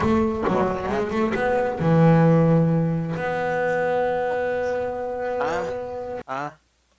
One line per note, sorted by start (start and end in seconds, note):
0.00 0.44 A3
0.47 0.88 F#3
0.88 1.10 G#3
1.10 1.33 A3
1.34 1.79 B3
1.79 3.15 E3
3.15 6.20 B3